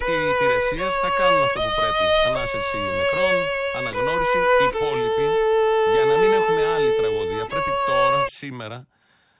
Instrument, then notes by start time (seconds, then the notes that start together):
violin
0.00 B4
0.78 C#5
1.56 D#5
2.34 C#5
3.93 B4
4.72 A4
7.50 C#5